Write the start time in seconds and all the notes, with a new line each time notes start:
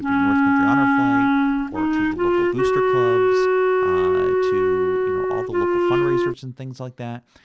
0.00 C#4
1.71 D#4
2.15 F4
2.55 F#4
5.50 F4